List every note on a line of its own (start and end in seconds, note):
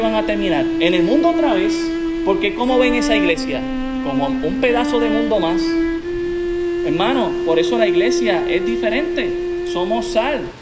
0.00 2.67 E4
2.68 3.33 D4
3.33 4.66 C4
4.67 5.33 D4
5.35 6.02 E4
6.03 10.51 F4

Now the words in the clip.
van a terminar en el mundo otra vez, porque ¿cómo ven esa iglesia? Como un pedazo de mundo más. Hermano, por eso la iglesia es diferente. Somos sal,